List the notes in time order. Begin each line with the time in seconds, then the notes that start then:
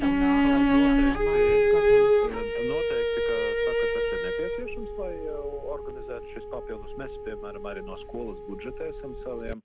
0.00 C#4
1.15 G#4
2.33 A#4
4.62 G#4